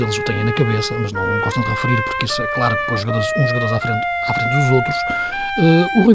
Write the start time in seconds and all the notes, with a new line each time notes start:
0.00 G#4
1.14 A#4
1.51 C5
2.28 D5
3.07 D#5
3.80 F5
5.31 G5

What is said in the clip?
eles o têm na cabeça, mas não gostam de referir, porque isso é claro que pôs jogadores, uns jogadores à frente, à frente dos outros. Uh, o Rui